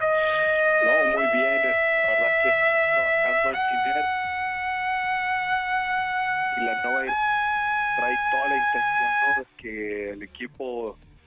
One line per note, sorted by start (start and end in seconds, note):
0.00 1.17 D#5
1.17 3.52 E5
3.53 7.06 F#5
7.06 9.41 G#5